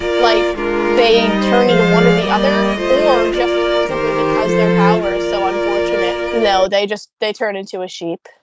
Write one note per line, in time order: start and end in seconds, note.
0.00 0.53 A#3
0.00 0.56 F4
0.00 0.55 A#4
0.00 0.55 D5
0.55 1.11 G#3
0.55 1.08 D4
0.55 1.10 F4
0.55 1.12 A#4
1.08 1.66 G3
1.08 1.64 D#4
1.08 1.38 A#4
1.08 1.68 D#5
1.39 1.95 C5
1.66 2.21 F3
1.66 2.20 G#3
1.66 2.21 F5
1.95 2.77 D5
2.20 2.76 G3
2.20 2.76 A#3
2.20 3.32 D#5
2.76 3.32 A3
2.76 3.87 F4
2.76 3.33 C5
3.33 3.88 A#3
3.33 4.45 A#4
3.33 3.89 D5
3.88 4.44 D#3
3.88 4.44 G4
3.88 5.00 C5
4.44 4.99 F3
4.44 6.66 F4
4.44 5.00 A4
5.00 6.66 A#3
5.00 6.66 A#4
5.00 6.66 D5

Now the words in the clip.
like Hmm. they turn into one or the other, or just simply because their power is so unfortunate. No, they just they turn into a sheep.